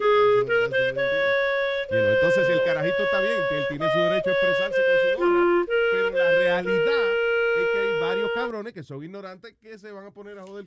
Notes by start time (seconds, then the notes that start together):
0.00 G#4
0.47 A#4
0.71 C5
0.95 C#5
1.89 C5
2.80 C#5
3.79 D#5
4.24 C#5
4.71 C5
5.18 F4
5.67 A#4
6.12 C5
6.64 A#4